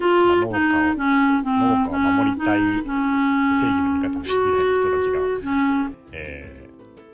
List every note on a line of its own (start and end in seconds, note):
0.00 0.46 F4
0.50 0.96 D#4
0.96 1.42 C#4
1.42 1.89 C4
1.89 2.36 C#4
2.36 2.83 D#4
2.85 4.25 C#4
4.25 5.41 F#4
5.41 5.89 C#4